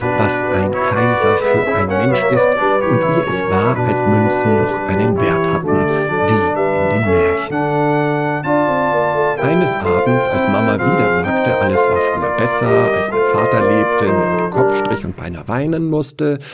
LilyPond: <<
  \new Staff \with { instrumentName = "trumpet" } { \time 4/4 \tempo 4 = 128 b'4. cis''8 d''4 e''4 | fis''8 e''8 d''4 cis''2 | b'2. cis''4 | d''2 e''2 |
fis''2 a''2 | g''4 f''8 g''4. f''4 | g''4 f''8 dis''8 d''4 dis''4 | f''8 dis''8 d''4 c''4 ais'4 | }
  \new Staff \with { instrumentName = "horn" } { \time 4/4 fis'2 b'4. gis'8 | cis''4. b'4. ais'4 | fis'2 g'2 | fis'8 g'8 a'4 b'4 a'4~ |
a'2 d''2 | g'4 c''4. ais'8 gis'4 | c''2 ais'2 | c''4. ais'4 a'8 g'4 | }
  \new Staff \with { instrumentName = "trombone" } { \time 4/4 d'4. e'8 fis'4 b8 e'8 | cis'8 b16 ais16 b8 d'8 g'8 e'8 cis'8 fis'16 e'16 | d'2. e'4 | a4 d'2 cis'4 |
d'2 f'2 | e'4 f'4 e'4 c'4 | dis'4 f'2 g'4 | f'2 dis'4 d'4 | }
  \new Staff \with { instrumentName = "tuba" } { \time 4/4 b,4 b4. a8 gis8 cis'8 | ais8 fis8 b8 g8 e8 cis8 fis4 | b,4 b8 a8 g8 fis8 e4 | d4 fis4 g4 a4 |
d2 d'8 c'8 ais8 a8 | ais8 g8 a4 c'4 f4 | c'8 ais8 a4 ais4 g4 | a4 ais4 f4 g4 | }
>>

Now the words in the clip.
was ein Kaiser für ein Mensch ist und wie es war, als Münzen noch einen Wert hatten, wie in den Märchen. Eines Abends, als Mama wieder sagte, alles war früher besser, als mein Vater lebte, mir über den Kopf strich und beinahe weinen musste,